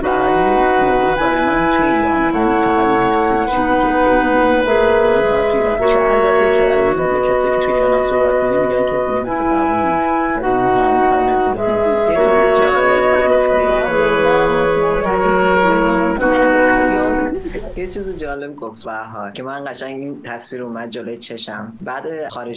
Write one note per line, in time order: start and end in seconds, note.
0.00 1.16 D#4
0.00 1.15 F#4
0.00 2.32 B4
0.00 1.16 F#5
1.16 3.49 E4
1.16 2.32 E4
1.16 2.31 G#5
2.32 3.48 A3
2.32 3.46 C#5
2.32 4.63 F#5
3.46 4.65 B3
3.46 4.66 D#4
3.46 5.77 B4
4.65 5.22 A#3
4.65 5.79 G#4
4.65 6.95 E5
5.23 5.78 G#3
5.78 6.94 A#3
5.78 9.25 F#4
5.78 6.95 C#5
6.95 9.26 B3
6.95 12.13 B4
6.95 9.24 D#5
9.24 10.40 E4
9.24 10.41 E4
9.24 10.39 G#5
10.40 11.56 D#4
10.40 11.55 F#4
10.40 11.55 F#5
11.56 12.13 G#3
11.56 12.14 G#4
11.56 12.71 E5
12.13 12.72 A#3
12.13 13.88 F#4
12.13 13.29 C#5
12.72 13.87 B3
12.72 13.84 D#5
13.31 15.04 B4
13.84 15.02 E3
13.84 15.05 G#4
13.84 16.15 C#5
15.03 16.19 F#3
15.03 15.62 F#4
15.03 16.19 A#4
15.62 16.18 E4
16.18 17.34 B2
16.18 17.33 D#4
16.18 17.35 F#4
16.18 17.33 B4